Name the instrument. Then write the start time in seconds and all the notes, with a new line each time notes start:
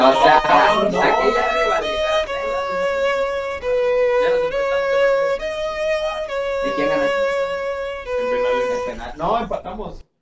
violin
0.00 D#5
0.94 E5
1.81 D#5
2.26 C#5
3.61 B4
4.50 C#5
5.39 D#5
6.28 C#5
8.05 B4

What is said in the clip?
O sea, no, no, aquí ya hay rivalidad. ¿eh? Ya nos enfrentamos en la universidad. Sí. Ah, sí. ¿Y quién ganó? Nos ganó. En penales. En penal. No, empatamos.